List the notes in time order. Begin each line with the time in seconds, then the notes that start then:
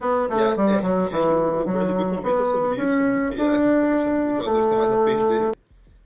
0.01 B3
0.29 A3
0.56 G3
0.82 F#3
1.11 E3
1.65 F#3
2.22 B3
2.76 C#4
3.37 D4
4.44 A3